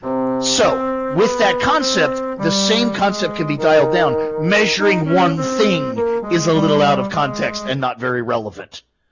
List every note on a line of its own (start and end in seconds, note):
0.02 0.60 C3
0.60 1.18 C4
1.18 1.77 B3
1.77 2.37 C4
2.38 2.97 G3
2.97 3.56 G#3
3.56 4.75 D#3
4.78 5.04 D#4
5.04 5.34 C#4
5.36 5.95 C4
5.95 6.21 A#3
6.21 6.51 G#3
6.53 7.11 G3
7.11 7.71 G#3